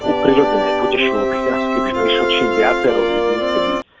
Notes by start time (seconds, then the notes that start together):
0.00 B3 D4 G4 D5
0.97 C4 E5
1.91 A3 F4 F5
2.87 A#3 D5
3.37 C4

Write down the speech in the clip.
prirodzene potešilo by nás, keby prišlo čím viacero ľudí, keby,